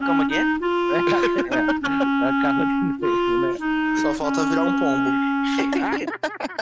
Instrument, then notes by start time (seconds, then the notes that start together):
clarinet
0.00 C#4
0.28 D#4
0.59 F4
1.49 D#4
1.80 C#4
2.99 F4
3.57 D#4
4.20 C#4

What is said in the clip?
Calma Again? É, é a Carla de novo, né? Só falta virar um pombo. O